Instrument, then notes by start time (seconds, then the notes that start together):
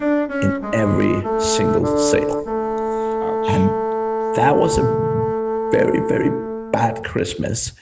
bassoon
0.00 D4
0.28 C#4
0.62 G#3
1.22 A3
1.80 D3
2.45 A3